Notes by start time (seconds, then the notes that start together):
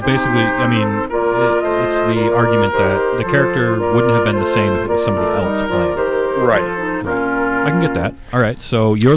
0.00 C3 D#4 G4 C5
0.56 C4
0.80 A4
1.09 A#3 F4 A#4 D5
1.59 A3 C5 D#5
2.14 A#3 A#4 D5
2.71 D#3 G4 C5
3.22 F3 F4 A4
3.77 A#3 A#4 D5
4.32 A3 C5
4.87 A#3 A#4 D5
5.15 A3
5.39 G3 D#4 D#5
5.68 F3 F4 D5
5.94 D#3 G4 C5
6.49 F3 F4 A4
6.77 D#4
7.03 A#2 C#4 F4 A#4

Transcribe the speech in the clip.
basically, I mean, it, it's the argument that the character wouldn't have been the same if it was somebody else playing it. Right. Right. I can get that. All right. So you're